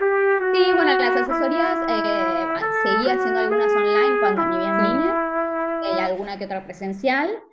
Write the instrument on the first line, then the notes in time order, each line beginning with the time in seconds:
trumpet
0.00 G4
0.40 F#4
1.30 E4
2.60 A4
3.06 F#4
3.50 G#4
4.36 E4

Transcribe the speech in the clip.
Sí, bueno, las asesorías eh, seguía haciendo algunas online cuando ni bien Sí, vine, eh, y alguna que otra presencial,